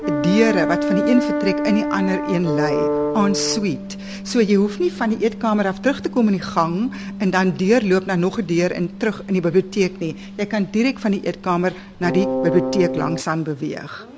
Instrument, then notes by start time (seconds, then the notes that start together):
bassoon
0.00 D4
2.42 D3
3.60 G3
12.01 C3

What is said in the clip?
deure wat van die een vertrek in die ander een lei en suite. So jy hoef nie van die eetkamer af terug te kom in die gang en dan deurloop na nog 'n deur en terug in die biblioteek nie. Jy kan direk van die eetkamer na die biblioteek langsaan beweeg.